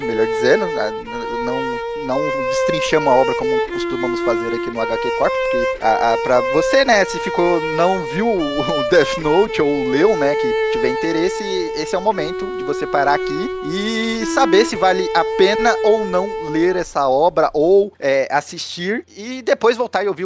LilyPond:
\new Staff \with { instrumentName = "violin" } { \time 4/4 \tempo 4 = 114 a'2 ais'2 | c''4. ais'4 a'8 f'4~ | f'4 ais'4 c''4 ais'4 | c''4 ais'2. |
d''4 c''8 ais'8 a'2~ | a'2. fis'4~ | fis'2. e'4 | a'1 | }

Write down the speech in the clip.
Melhor dizendo. Ah, n- Não, não destrinchamos a obra como costumamos fazer aqui no HQ Corp, porque a, a, pra você, né, se ficou, não viu o Death Note ou leu, né, que tiver interesse, esse é o momento de você parar aqui e saber se vale a pena ou não ler essa obra ou é, assistir e depois voltar e ouvir